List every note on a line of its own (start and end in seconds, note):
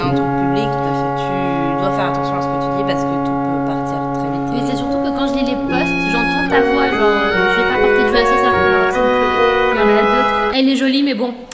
0.00 4.86 C#3
0.00 7.31 C#4
0.00 6.49 G#4
0.00 5.68 F5
4.86 5.67 C#4
5.68 6.49 F3
5.68 6.49 G#5
6.49 6.90 A#3
6.49 6.91 F#4
6.49 8.11 F#5
6.91 7.31 G#3
6.91 7.31 G#4
7.31 7.72 F#3
7.31 9.74 F#4
7.31 7.71 A#4
7.72 8.11 G#3
7.72 8.11 B4
8.11 8.52 A#3
8.11 8.52 C#5
8.11 8.92 C#5
8.52 8.94 F#3
8.52 8.91 A#4
8.91 9.34 B3
8.91 10.53 B4
8.91 9.75 D#5
9.36 9.76 A#3
9.74 10.53 G#3
9.74 10.53 G#4
9.74 10.53 E5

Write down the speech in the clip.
un truc public, Tout à fait. tu dois faire attention à ce que tu dis parce que tout peut partir très vite. Mais c'est surtout que quand je lis les posts, j'entends ta voix, genre euh, je vais pas porter du Asos alors que ma robe c'est une Chloé. Il y en a d'autres. Elle est jolie, mais bon,